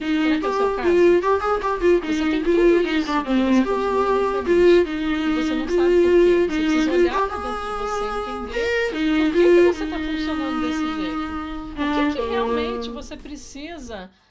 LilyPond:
\new Staff \with { instrumentName = "viola" } { \time 4/4 \tempo 4 = 148 dis'4 g'4 f'4 g'8 gis'8 | g'8 f'8 dis'4 f'4 dis'8 d'8 | c'4 g'2 f'4 | dis'2 f'2 |
dis'4 f'8 g'8 gis'2~ | gis'4 ais'4 dis'4 f'4 | dis'1~ | dis'4 d'4 ais2 | }